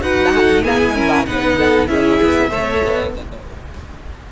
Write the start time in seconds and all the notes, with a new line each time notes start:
0.00 D#4 F#4 B4 F#5
0.34 A4
0.63 B3 E4 G#4 G#5
0.93 C#4 A#4
1.26 B3 D#4 B4 F#5
1.57 A4
1.87 C#4 E4 G#4 E5
2.22 B3
2.50 A3 A4 C#5
2.84 B3